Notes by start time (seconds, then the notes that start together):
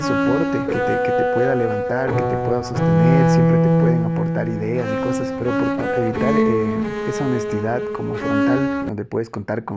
0.00 C#4
0.72 B3
2.11 B2
2.76 E3
4.81 C4
5.45 C#4
5.80 B3
6.16 A3
6.83 G#3
8.20 C#4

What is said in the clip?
soporte que te, que te pueda levantar, que te pueda sostener, siempre te pueden aportar ideas y cosas, pero por evitar eh, esa honestidad como frontal donde puedes contar con